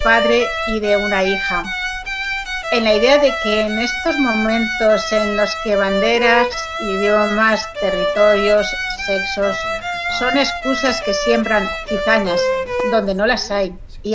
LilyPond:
\new Staff \with { instrumentName = "violin" } { \time 4/4 \tempo 4 = 147 d''4 e''4 fis''4 g''4 | fis''4 g''4 fis''8 e''8 d''4 | e''4 fis''4 g''4 fis''4 | e''2 d''4 b'4 |
e''2. d''4 | e''4 fis''4 g''4 e''4 | f''2 e''4 d''4 | e''4 d''4 c''4 b'4 | }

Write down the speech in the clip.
padre y de una hija en la idea de que en estos momentos en los que banderas, idiomas, territorios, sexos son excusas que siembran cizañas donde no las hay y